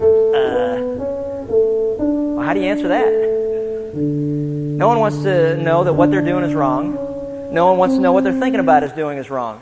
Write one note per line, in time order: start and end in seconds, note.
0.00 0.49 A3
0.50 0.98 B3
0.98 1.47 C#4
1.48 1.98 A3
1.99 2.96 D4
2.96 3.93 A3
3.93 5.90 D3
5.93 6.90 D4
6.90 7.83 C#4
7.83 8.82 C4